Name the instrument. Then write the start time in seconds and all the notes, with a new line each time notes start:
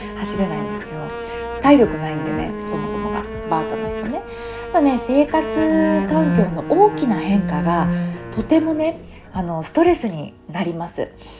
cello
0.00 G#3
0.82 A#3
1.64 D#3
2.46 G#3
3.24 A3
4.07 A#3
5.30 A3
5.69 G3
6.08 F3
6.49 D#3
7.32 F3
8.12 A#2